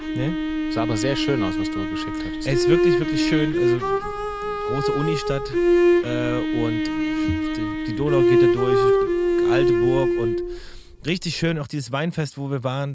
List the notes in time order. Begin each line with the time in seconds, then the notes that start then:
0.00 D#4
2.51 F4
3.01 D#4
3.53 F4
3.80 G4
4.00 G#4
5.53 F4
6.05 D#4
8.07 F4
8.56 G4
9.06 F4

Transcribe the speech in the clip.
Nee? Sah aber sehr schön aus, was du geschickt hattest. Es ist wirklich, wirklich schön. Also große Unistadt, äh, und die Donau geht da durch, alte Burg und richtig schön auch dieses Weinfest, wo wir waren.